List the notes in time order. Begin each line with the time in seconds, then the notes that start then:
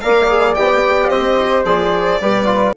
0.00 A#3 A#4 D5 F5
0.29 G#4
0.54 B3 G4 G5
1.09 C4 C5 D#5
1.64 F3 G#4 D5
2.20 G3 G4 B4
2.45 F4